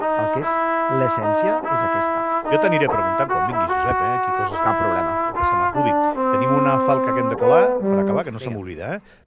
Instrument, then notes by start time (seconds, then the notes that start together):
trombone
0.00 D#4
0.41 E4
1.22 D#4
1.64 E4
2.44 D#4
2.91 E4
3.29 F#4
3.52 E4
3.69 F#4
4.52 E4
5.35 F4
5.73 D4
6.15 C4
7.38 B3
7.80 G3